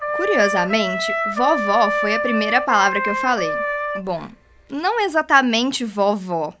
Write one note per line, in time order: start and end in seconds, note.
0.00 0.67 D5
0.69 1.35 E5
1.35 2.68 D5
2.68 3.35 C5
3.36 4.04 D5